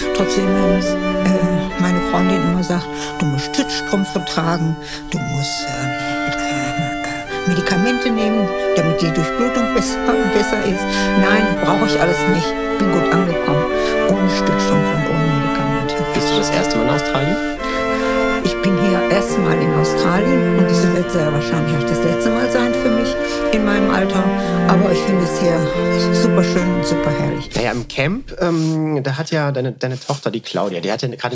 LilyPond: <<
  \new Staff \with { instrumentName = "violin" } { \time 4/4 \tempo 4 = 70 d''2 e''4 fis''4~ | fis''2 f''2~ | f''8 g''4 d''4 e''4 fis''8~ | fis''8 g''4 fis''4 e''4 d''8~ |
d''8 e''2 f''4.~ | f''8 e''8 f''8 d''4 c''4.~ | c''8 d''2.~ d''8~ | d''4 c''2 ais'4 | }
  \new Staff \with { instrumentName = "violin" } { \time 4/4 fis'8 g'8 a'2.~ | a'1~ | a'8 g'2. a'8~ | a'8 b'4 a'4. g'8 fis'8~ |
fis'8 b'4 a'2~ a'8~ | a'8 c''4 f'4 g'4 f'8~ | f'1 | g'2 f'2 | }
  \new Staff \with { instrumentName = "viola" } { \time 4/4 d'2 cis'4 d'4~ | d'1~ | d'2~ d'8 c'4.~ | c'8 d'2 cis'4 d'8~ |
d'4. cis'4 d'4.~ | d'8 c'4 ais2 a8~ | a8 ais2 c'8 d'8 c'8 | ais2 a4 d'4 | }
  \new Staff \with { instrumentName = "cello" } { \time 4/4 b4 fis4 a4 d4~ | d2~ d8 d'4.~ | d'8 b2 c'4 a8~ | a8 g4 d4 a4 b8 |
a8 g4 a4 d4 d'8~ | d'8 a4 ais4 dis4 f8~ | f8 ais,2~ ais,8 ais8 a8 | g8 f8 dis4 f4 ais,4 | }
>>